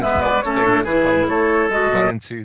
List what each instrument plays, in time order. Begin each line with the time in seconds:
0.00 bassoon G#3, clarinet B3, oboe B4, flute E5
0.21 flute D5
0.41 bassoon A3, clarinet C#4, oboe A4, flute C#5
0.63 clarinet D4
0.84 bassoon E3, clarinet E4, oboe G#4, flute B4
1.28 bassoon A3, oboe A4, flute C#5
1.69 bassoon G#3, clarinet F#4, flute D#5
1.93 bassoon F#3